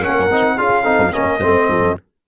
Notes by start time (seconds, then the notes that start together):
0.00 C#4 A#4 F#5
0.07 A#3
0.30 C4 D#4
0.57 C#4 F4 G#4 F5
0.82 C4 D#4 A4
1.12 A#3 C#4 A#4 D#5
1.40 A3 C4 C5
1.69 F3 A4